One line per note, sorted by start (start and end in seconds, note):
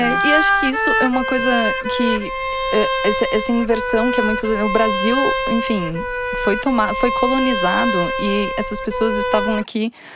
0.01 0.72 G4
0.72 1.09 A4
1.12 1.84 C5
1.84 2.19 B4
2.19 3.67 C5
3.69 4.43 B4
4.43 5.91 C5
5.94 6.65 B4
6.65 8.87 C5
8.90 9.64 B4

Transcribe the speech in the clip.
É, e acho que isso é uma coisa que... É, essa, essa inversão que é muito... O Brasil, enfim, foi tomado, foi colonizado e essas pessoas estavam aqui